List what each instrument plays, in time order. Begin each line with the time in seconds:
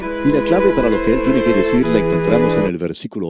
0.00 cello G#3, viola E4, violin B4
0.89 cello A3, violin C5
1.37 violin A4
1.81 cello E3, violin G#4 B4
2.25 viola D4